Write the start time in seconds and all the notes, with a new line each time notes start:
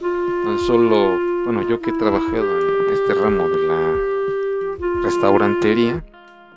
0.00 F4
1.79 E4
2.38 G4
4.78 F4